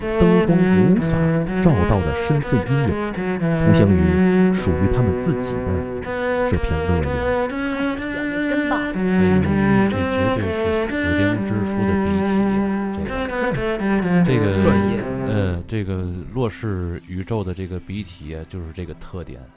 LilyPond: \new Staff \with { instrumentName = "cello" } { \time 4/4 \tempo 4 = 124 a4 fis4 e4 fis8 gis8 | ais4 b8 ais8 gis8 fis8 e4 | fis4. b,2~ b,8~ | b,8 b4 ais4 b4 cis'8~ |
cis'8 d'2 fis4 g8~ | g8 c'4 a4 d'4 g8~ | g2. c'8 b8 | a8 g8 f8 d8 g4 c4 | }